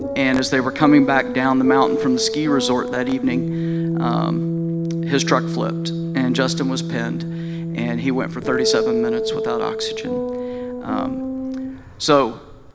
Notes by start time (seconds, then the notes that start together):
0.00 C#4
0.79 B3
1.62 A3
2.44 B3
3.26 E3
8.42 A3
10.04 B3
10.88 C4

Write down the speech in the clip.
and as they were coming back down the mountain from the ski resort that evening, um, his truck flipped, and Justin was pinned, and he went for 37 minutes without oxygen. Um, so